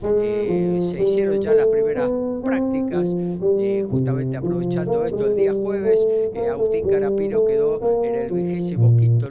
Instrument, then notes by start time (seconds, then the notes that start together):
tuba
0.02 G#3
0.47 F3
0.98 G3
1.46 A3
1.94 B3
2.42 C4
2.91 F3
3.40 G3
3.91 C3
4.42 F3
4.86 A#3
5.12 G#3
5.35 G3
5.83 A3
6.35 A#3
6.57 A3
6.83 G3
7.32 A3
7.81 A#3
8.29 F3
8.76 A#2